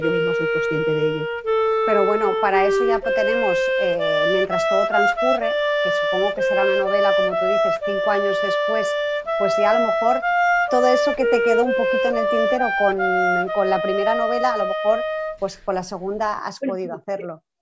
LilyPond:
\new Staff \with { instrumentName = "clarinet" } { \time 4/4 \tempo 4 = 125 ais'2. a'4~ | a'4~ a'16 g'4 c''4.~ c''16~ | c''16 d''4 e''4 f''8 e''8 d''8.~ | d''4~ d''16 c''4 d''4 e''8.~ |
e''16 d''2. e''8.~ | e''4~ e''16 f''4 d''4 ais'8.~ | ais'16 c''4 d''4 g''8. f''4 | dis''1 | }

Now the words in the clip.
Yo misma soy consciente de ello. Pero bueno, para eso ya tenemos, eh, mientras todo transcurre, que supongo que será una novela, como tú dices, cinco años después, pues ya a lo mejor todo eso que te quedó un poquito en el tintero con, la primera novela, a lo mejor pues con la segunda has podido hacerlo.